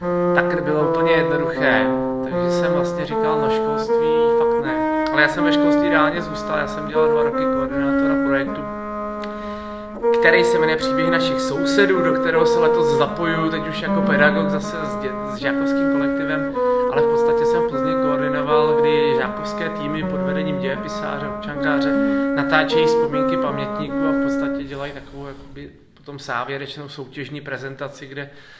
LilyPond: \new Staff \with { instrumentName = "bassoon" } { \time 4/4 \tempo 4 = 78 f4 e4 c4 f4 | a4 ais4 dis'4 d'4 | gis4 ais8 c'8 cis'4 gis4~ | gis4 ais4 c'4 cis'8 c'8 |
ais4 gis4 g4 gis4 | cis'4. b8 ais4 c'4 | ais4 gis4 fis4 gis4 | cis'4. ais8 c'8 gis8 cis'4 | }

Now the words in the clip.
tak nebylo úplně jednoduché. Takže jsem vlastně říkal, no školství fakt ne. Ale já jsem ve školství reálně zůstal, já jsem dělal dva roky koordinátora projektu, který se jmenuje Příběhy našich sousedů, do kterého se letos zapojuju, teď už jako mm-hmm. pedagog zase s, dě, s žákovským kolektivem, ale v podstatě jsem v Plzni koordinoval, kdy žákovské týmy pod vedením dějepisáře, občankáře mm-hmm. natáčejí vzpomínky pamětníků a v podstatě dělají takovou jakoby potom závěrečnou soutěžní prezentaci, kde